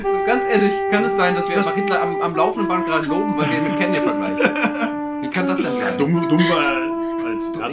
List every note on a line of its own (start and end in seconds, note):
0.02 2.30 G4
2.30 2.53 F#4
2.53 3.03 E4
3.04 5.33 D4
5.34 5.60 C#4
5.61 6.10 B3
6.10 7.63 E4